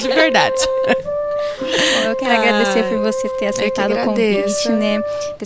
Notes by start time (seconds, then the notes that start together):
0.00 C5
1.04 D5
1.58 C5
4.31 D5